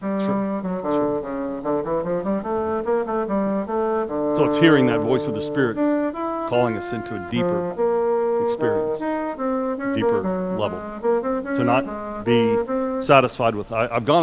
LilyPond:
\new Staff \with { instrumentName = "bassoon" } { \time 4/4 \tempo 4 = 147 g4. fis8 d4 cis4 | d8 e8 f8 g8 a4 ais8 a8 | g4 a4 d2~ | d2 d'4 e'4 |
f'2 f4 ais4~ | ais4 dis4 dis'4 c'4 | cis'8 ais8 fis4 gis4 ais8 c'8 | cis'4 gis4 ais4 c'4 | }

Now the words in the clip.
it. Sure. Sure. That's not So it's hearing that voice of the Spirit calling us into a deeper experience, deeper level. To not be satisfied with, I, I've gone